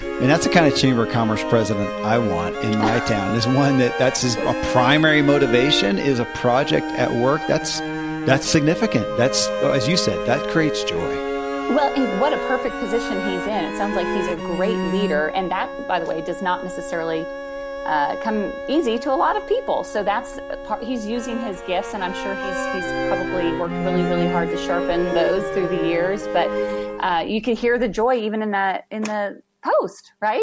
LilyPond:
<<
  \new Staff \with { instrumentName = "violin" } { \time 4/4 \tempo 4 = 71 cis''4 dis''2 f''4 | g''4 gis''4 f''4 g''4~ | g''2 dis''2~ | dis''4 f''2 fis''4 |
gis''4 ais''4 gis''2~ | gis''1~ | gis''2 g''2 | f''4 cis''2 c''4 | }
  \new Staff \with { instrumentName = "violin" } { \time 4/4 gis'4. ais'8 c''4 cis''4~ | cis''4 c''4 ais'2~ | ais'2 c''2~ | c''4 cis''2. |
b'4 cis''2.~ | cis''1~ | cis''2 ais'8 cis''8 c''8 ais'8 | gis'2 g'4 gis'4 | }
  \new Staff \with { instrumentName = "viola" } { \time 4/4 f'4 dis'4 gis'2 | ais'4 dis'4 f'4 dis'4~ | dis'2. gis'4~ | gis'2. cis'4 |
dis'8 f'8 fis'4 f'2~ | f'1~ | f'2. e'4 | c'4 cis'8 f'8 dis'2 | }
  \new Staff \with { instrumentName = "cello" } { \time 4/4 cis'4 c'4 gis4 cis'4 | c'8 ais8 c'4 d'4 dis'4~ | dis'4 dis4 gis2~ | gis4 cis'4 b4 ais4 |
gis4 fis4 cis'2~ | cis'1~ | cis'4 c'8 ais8 c'4 c4 | f4 ais4 dis4 gis4 | }
>>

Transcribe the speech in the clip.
I mean, that's the kind of chamber of commerce president I want in my town. Is one that that's his a primary motivation is a project at work. That's that's significant. That's as you said, that creates joy. Well, and what a perfect position he's in. It sounds like he's a great leader, and that, by the way, does not necessarily uh, come easy to a lot of people. So that's part, he's using his gifts, and I'm sure he's he's probably worked really really hard to sharpen those through the years. But uh, you can hear the joy even in that in the post, right?